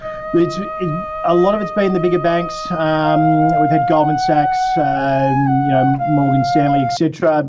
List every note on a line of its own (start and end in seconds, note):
0.00 3.00 D#5
3.01 3.99 F5
3.99 4.97 F#5
4.97 5.46 G#5
5.46 5.96 F#5
5.97 6.97 F5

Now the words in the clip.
it's it, a lot of it's been the bigger banks. Um, we've had Goldman Sachs, um, you know, Morgan Stanley, etc.